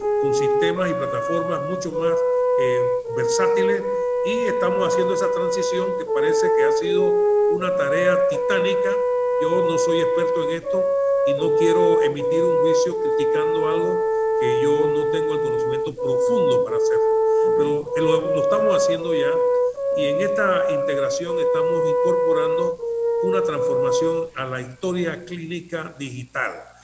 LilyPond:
\new Staff \with { instrumentName = "horn" } { \time 4/4 \tempo 4 = 79 gis'4 cis''4. b'4. | ais'4 b'2. | a'4 gis'4 cis''4 b'4~ | b'2 cis''4 a'4 |
b'4 a'2.~ | a'4 b'4 a'4. b'8 | cis''4 b'4 cis''2 | b'2 ais'4 b'4 | }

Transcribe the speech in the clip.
con sistemas y plataformas mucho más eh, versátiles y estamos haciendo esa transición que parece que ha sido una tarea titánica. Yo no soy experto en esto y no quiero emitir un juicio criticando algo que yo no tengo el conocimiento profundo para hacerlo. Pero lo, lo estamos haciendo ya y en esta integración estamos incorporando una transformación a la historia clínica digital.